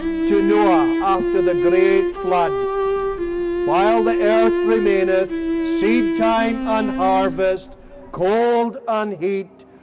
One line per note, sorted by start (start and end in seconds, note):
0.00 1.05 E4
1.06 2.11 F4
2.15 3.18 G4
3.18 5.28 F4
5.29 6.34 E4
6.35 7.41 C4